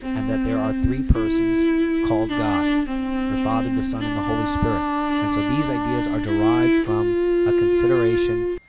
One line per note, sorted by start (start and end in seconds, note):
0.02 1.15 C4
1.15 2.29 E4
2.29 2.86 D4
2.86 4.00 C4
4.00 6.28 D4
6.28 6.85 E4
6.86 8.57 F4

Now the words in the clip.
and that there are three persons called God the Father, the Son, and the Holy Spirit. And so these ideas are derived from a consideration